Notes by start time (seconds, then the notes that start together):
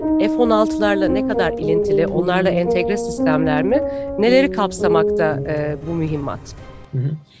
0.00 D#4
1.06 C4
1.33 A#3
1.61 G#3
1.86 G3
2.13 F3
2.64 A#3
3.17 C4
3.72 C#4
4.25 F#3
4.78 G#3
5.30 C#3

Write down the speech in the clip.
F-16'larla ne kadar ilintili, onlarla entegre sistemler mi? Neleri kapsamakta e, bu mühimmat? Hı hı.